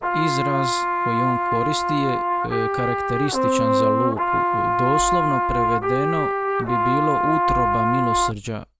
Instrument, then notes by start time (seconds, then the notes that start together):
trombone
0.02 F4
2.50 G4
3.32 C4
4.18 F4
5.82 G4
6.66 F4